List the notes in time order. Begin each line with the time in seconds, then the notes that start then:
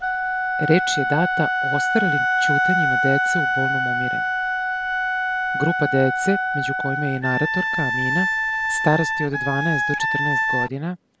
0.00 F#5
7.21 A5
9.32 G#5
9.99 A5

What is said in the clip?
reč je data ostaralim ćutanjima dece u bolnom umiranju. Grupa dece, među kojima je i naratorka Amina, starosti od 12 do 14 godina,